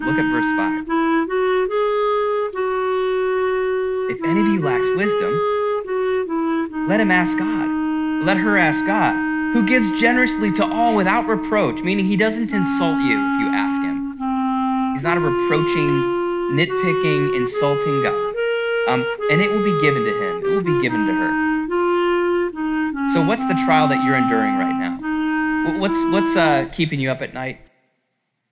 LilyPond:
\new Staff \with { instrumentName = "clarinet" } { \time 4/4 \tempo 4 = 72 dis'4 e'8 fis'8 gis'4 fis'4~ | fis'4 e'8 fis'8 gis'4 fis'8 e'8 | dis'1~ | dis'2. cis'4~ |
cis'4 c'4 f'2 | fis'4 gis'4 ais'4 gis'4~ | gis'8 g'16 f'16 dis'4 f'4 dis'8 cis'8 | c'2 dis'4 e'4 | }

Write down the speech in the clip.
Look at verse 5. If any of you lacks wisdom, let him ask God. Let her ask God, who gives generously to all without reproach, meaning he doesn't insult you if you ask him. He's not a reproaching, nitpicking, insulting God. Um, and it will be given to him, it will be given to her. So, what's the trial that you're enduring right now? What's, what's uh, keeping you up at night?